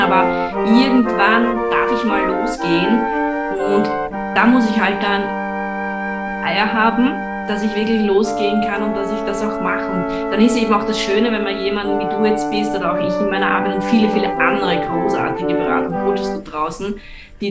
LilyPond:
<<
  \new Staff \with { instrumentName = "flute" } { \time 4/4 \tempo 4 = 117 f''4 dis''2 d''4 | dis''8 f''8 g''2 fis''4 | g''1~ | g''1 |
f''4 e''2.~ | e''2. fis''4~ | fis''4 d''4 b'2 | c''8 b'8 a'2 g'4 | }
  \new Staff \with { instrumentName = "flute" } { \time 4/4 a'4 ais'4 c''4 ais'4~ | ais'8 a'8 ais'8 a'4 ais'8 c''4 | ais'1~ | ais'1 |
a'1~ | a'1~ | a'2 g'2~ | g'2 fis'4 g'4 | }
  \new Staff \with { instrumentName = "saxophone" } { \time 4/4 c'4 g'4 f'2 | dis'4 e'4 d'2~ | d'1~ | d'1~ |
d'4 cis'2.~ | cis'2. d'4~ | d'1 | c'8 d'8 e'4 d'8 c'8 b4 | }
  \new Staff \with { instrumentName = "bassoon" } { \time 4/4 f4 g4 a4 ais4 | c'4 cis'4 d'4 d4 | g1~ | g1 |
d4 a2.~ | a2. d4~ | d4 fis4 g4. fis8 | e8 d8 c4 d4 g4 | }
>>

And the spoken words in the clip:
aber irgendwann darf ich mal losgehen und da muss ich halt dann Eier haben, dass ich wirklich losgehen kann und dass ich das auch mache. Und dann ist eben auch das Schöne, wenn man jemanden wie du jetzt bist oder auch ich in meiner Arbeit und viele, viele andere großartige Berater und Coaches da draußen, die